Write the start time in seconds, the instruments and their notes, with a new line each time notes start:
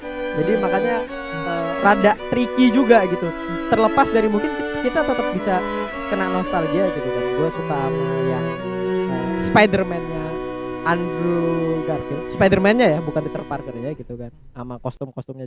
0.00 cello B3, viola D4, violin B4 G5
1.06 cello A#3, viola C#4, violin C#5 F#5
1.62 violin E5
2.17 cello B3, viola F#4, violin B4 D5
3.22 cello C#4, viola E4, violin E5
3.78 violin A4
4.30 viola D4, cello D4, violin F#5
4.83 cello B3, violin D5
5.35 cello G#3, violin B4 E5
5.89 cello A#3, viola C#4, violin C#5
6.42 cello B3, viola D4, violin D5
6.97 viola F#4, violin B4
7.51 cello E3, viola G4, violin C#5
8.57 cello F#3, viola F#4, violin A#4
9.10 viola E4, violin B4
9.65 cello B2, viola D#4, violin F#4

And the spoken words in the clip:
Jadi Hmm. makanya Hmm. ini rada tricky juga gitu. Terlepas dari mungkin kit- kita tetap bisa kena nostalgia gitu kan. Gue suka sama yang eh, Spider-Man-nya Andrew Garfield. Spider-Man-nya ya, bukan Peter Parker ya gitu kan. Sama kostum-kostumnya